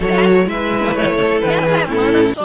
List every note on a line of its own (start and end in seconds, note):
0.00 0.47 F#3
0.00 0.45 F#4
0.00 0.46 A4
0.00 0.48 C#5
0.45 0.94 G#3
0.45 1.87 E4
0.45 1.15 B4
0.45 0.95 E5
0.94 1.41 A3
0.94 1.39 C#5
1.15 1.62 A4
1.39 1.86 E3
1.39 1.87 B4
1.65 1.88 G#4
1.86 2.33 A2
1.86 2.34 C#4
1.86 2.34 E4
1.86 2.34 A4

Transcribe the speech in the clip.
de Recife. Então, minha semana ficou